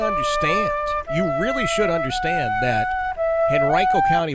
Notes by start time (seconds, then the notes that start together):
0.00 D5
1.06 E5
2.08 F#5
3.16 E5
3.69 F#5
3.94 G5